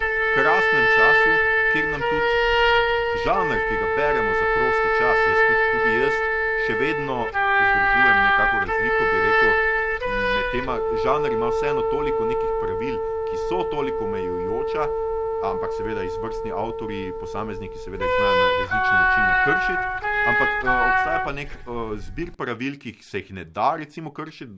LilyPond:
\new Staff \with { instrumentName = "oboe" } { \time 4/4 \tempo 4 = 90 a'2. ais'4~ | ais'4 a'2.~ | a'2. g'4~ | g'4 a'2 b'4 |
a'1~ | a'1~ | a'2. b'4 | fis'2 gis'4 fis'4 | }